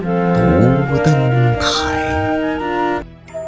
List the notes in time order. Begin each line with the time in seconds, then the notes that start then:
0.00 F3 C4 A4 F5
0.85 A#3 D4 A#4
1.09 C4 D#4
1.31 D4 F4
1.53 A#3 D4
1.73 D#4 G5
2.41 G#5
2.58 D4 F4 A#5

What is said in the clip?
独登台，